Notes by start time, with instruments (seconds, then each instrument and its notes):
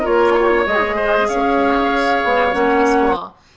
0.00 bassoon A#3, clarinet F4, oboe A#4, flute C#5
0.34 oboe C#5
0.66 bassoon G#3, clarinet G#4, flute D#5
0.95 oboe C5
1.28 bassoon C#4, oboe C#5, flute F5
2.24 bassoon B3
2.52 bassoon A#3, clarinet C#4, flute F#5